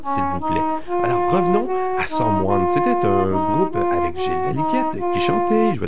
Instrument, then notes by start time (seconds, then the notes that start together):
saxophone
0.00 C#4
0.39 D#4
0.85 F4
1.63 F#4
2.08 D#4
2.44 F4
3.29 D#4
3.69 F4
4.12 F#4
4.53 D#4
4.95 F4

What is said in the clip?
s'il vous plaît. Alors revenons à Someone. C'était un groupe avec Gilles Valiquette qui chantait, jouait